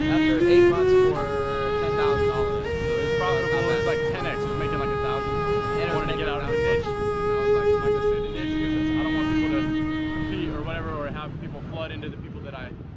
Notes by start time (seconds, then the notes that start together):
0.00 D#4
0.38 F4
0.74 F#4
1.15 G#4
2.64 A#4
4.17 G#4
6.47 A#4
6.83 G#4
8.34 D#4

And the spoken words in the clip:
After eight months for ten thousand dollars. So it was profitable. it was like 10x. It was making like a thousand. And it wanted to get out of the niche, and I was like, I'm not gonna say the niche because it's. I don't want people to compete or whatever, or have people flood into the people that I